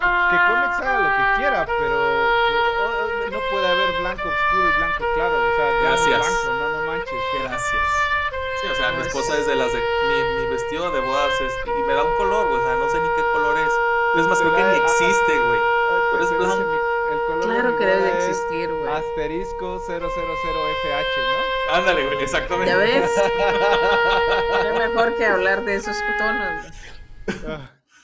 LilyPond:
\new Staff \with { instrumentName = "oboe" } { \time 4/4 \tempo 4 = 72 f'4 g'4 ais'2 | c''4 d''4 ais'2~ | ais'8 c''8 d''4 c''4 ais'4~ | ais'4 c''4 ais'2~ |
ais'1~ | ais'1 | c''2. ais'4~ | ais'2. gis'4 | }